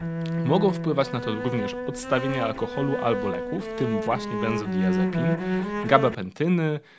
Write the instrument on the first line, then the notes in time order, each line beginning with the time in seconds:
cello
0.00 E3
1.00 B3
2.02 C4
2.57 B3
3.59 A3
4.13 G#3
4.64 F#3
5.13 E3
5.38 F#3
5.63 G#3
5.86 A3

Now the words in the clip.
Mogą wpływać na to również odstawienie alkoholu albo leków, w tym właśnie benzodiazepin, gabapentyny,